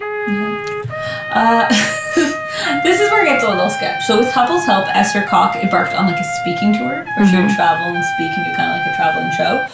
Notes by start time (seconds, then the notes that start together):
0.00 G#4
0.89 D#5
2.64 F5
3.52 G5
4.41 G#5
5.27 F5
7.05 G#5
7.93 G5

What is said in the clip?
Yeah. Uh, this is where it gets a little sketch. So with Hubbell's help, Esther Cox embarked on like a speaking tour where she would mm-hmm. travel and speak and do kind of like a traveling show.